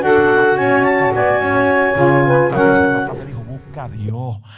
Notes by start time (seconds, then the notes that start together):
0.00 D4 F#4 A4 F#5
0.56 C#4 C#5 G#5
0.84 A5
1.14 B3 D5 G#5
1.38 C#4 C#5
1.95 C#3 F4
2.24 B4
2.52 F#3 C#4 A#4 F#5